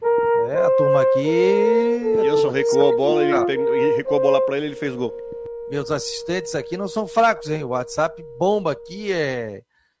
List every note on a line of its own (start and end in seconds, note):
0.02 0.52 A#4
0.52 1.24 C5
1.24 1.99 A#4
2.01 2.52 A4
2.54 3.03 A#4
3.03 3.53 F4
3.53 4.03 A#4
4.05 4.54 C5
4.54 9.55 A#4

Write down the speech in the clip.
É, a turma aqui. Jansson recuou a bola, ele recuou a bola para ele, ele fez o gol. Meus assistentes aqui não são fracos, hein? O WhatsApp bomba aqui é.